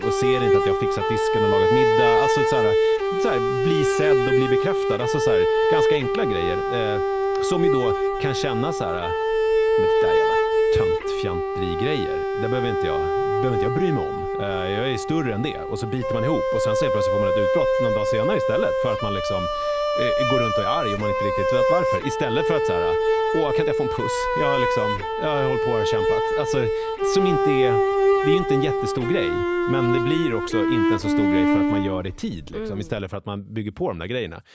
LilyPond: \new Staff \with { instrumentName = "violin" } { \time 4/4 \tempo 4 = 60 g'4 a'2 g'4~ | g'4 a'4 g'2~ | g'4 a'2 g'4~ | g'1 |
c''2. d''4~ | d''4 c''4 a'2 | b'4 a'2 g'4~ | g'4 f'4. e'8 d'4 | }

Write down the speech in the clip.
och ser inte att jag fixat disken och lagat middag. Alltså så här, så här, bli sedd och bli bekräftad. Alltså så här, ganska enkla grejer. Eh, som ju då kan kännas så här, men det där jävla töntfjanteri-grejer. Det behöver inte, jag, behöver inte jag bry mig om. Eh, jag är större än det. Och så biter man ihop och sen så plötsligt får man ett utbrott någon dag senare istället. För att man liksom eh, går runt och är arg och man inte riktigt vet varför. Istället för att så här, åh, kan inte jag få en puss? Jag har, liksom, jag har hållit på och kämpat. Alltså, som inte är det är ju inte en jättestor grej, men det blir också inte en så stor grej för att man gör det i tid, liksom, mm. istället för att man bygger på de där grejerna.